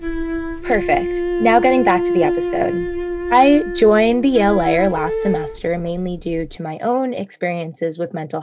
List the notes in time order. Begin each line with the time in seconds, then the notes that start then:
0.00 E4
0.61 F4
4.33 E4
4.93 A4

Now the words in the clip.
Perfect. Now, getting back to the episode. I joined the Yale Layer last semester mainly due to my own experiences with mental